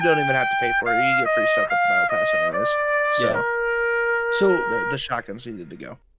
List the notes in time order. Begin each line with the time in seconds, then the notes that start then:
0.00 G5
0.85 F5
1.25 D#5
1.69 F5
2.09 D#5
2.53 D5
3.34 A#4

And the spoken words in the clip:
don't even have to pay for it. You get free stuff with the battle pass anyways. So Yeah. So the, the shotguns needed to go.